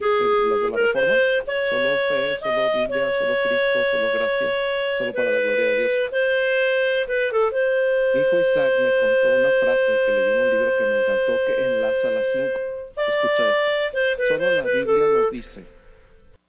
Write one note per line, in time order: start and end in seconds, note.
0.00 0.72 G#4
0.73 0.94 A#4
0.94 1.42 C5
1.46 2.41 C#5
2.41 2.89 D#5
2.89 5.14 C#5
5.14 6.10 B4
6.11 7.07 C5
7.08 7.32 B4
7.32 7.51 A4
7.51 12.91 C5
12.96 13.92 D5
13.93 14.17 C5
14.18 14.38 B4
14.38 14.62 C5
14.64 14.85 B4
14.85 15.33 A4